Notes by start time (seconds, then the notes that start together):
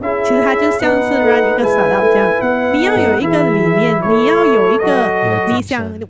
0.00 C#4 E4 G#4 E5
0.79 B3 D#4 B4 F#5
1.21 A3
1.59 G#3 E4 G#5
1.99 A3
2.41 B3 F#5
2.80 D#4 A4
3.20 E3 E4 G#4 E5
4.01 A3 A4 C#5
4.78 F#3 F#4 D#5